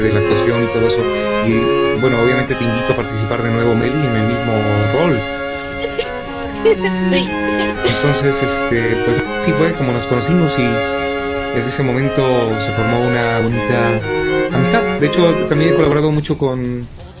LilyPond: <<
  \new Staff \with { instrumentName = "violin" } { \time 4/4 \tempo 4 = 120 cis''2 dis''4 cis''4 | f''4 gis''4 f''2~ | f''1~ | f''4. ais''4 gis''4 fis''8~ |
fis''8 f''4 fis''2 f''8~ | f''1 | dis''4 f''4 fis''4 gis''4 | fis''4 f''4 dis''4 cis''4 | }
  \new Staff \with { instrumentName = "violin" } { \time 4/4 gis'4 ais'4 c''4 gis'4 | cis''4 dis''4 cis''2~ | cis''1~ | cis''2~ cis''8 c''4 dis''8~ |
dis''8 cis''4 ais'4 c''4 cis''8~ | cis''1 | dis''4 cis''2 c''4 | ais'8 c''8 cis''4 c''4 gis'4 | }
  \new Staff \with { instrumentName = "viola" } { \time 4/4 f'4. fis'4 gis'8 f'4 | gis'1~ | gis'1~ | gis'8 cis'4 fis'8 f'8 dis'4 gis'8~ |
gis'4. fis'4 gis'4.~ | gis'1~ | gis'2 ais'4 dis'8 f'8 | fis'4 gis'4 fis'16 f'16 fis'8 f'4 | }
  \new Staff \with { instrumentName = "cello" } { \time 4/4 cis'8 c'8 ais4 gis4 cis4~ | cis4 c'4 cis'2~ | cis'1 | b8 ais8 gis8 fis4 gis4 c'8~ |
c'8 cis'4 dis'4 gis4 cis'8~ | cis'1 | c'4 cis'8 c'8 ais4 gis4 | dis4 f8 fis8 gis4 cis4 | }
>>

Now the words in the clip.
de la actuación y todo eso. Y bueno, obviamente te invito a participar de nuevo, Meli, en el mismo rol. Sí. Entonces, este, pues sí fue como nos conocimos y desde ese momento se formó una bonita amistad. De hecho, también he colaborado mucho con,